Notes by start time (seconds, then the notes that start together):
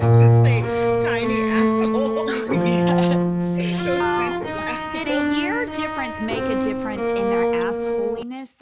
0.00 A#2
0.63 A#3
1.23 A3
2.53 F3
3.78 F4
4.44 D#4
5.04 D4
5.67 D#4
6.34 C4
6.96 A#3